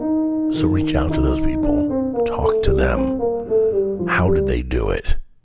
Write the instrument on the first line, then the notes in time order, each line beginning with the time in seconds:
tuba
0.00 D#4
0.54 D#3
1.09 D#4
1.62 D4
1.89 C4
2.13 A#3
2.40 A3
2.65 G3
2.94 C4
3.19 A#3
3.48 A3
3.71 G3
3.99 F3
4.26 G3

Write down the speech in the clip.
So reach out to those people, talk to them. How did they do it?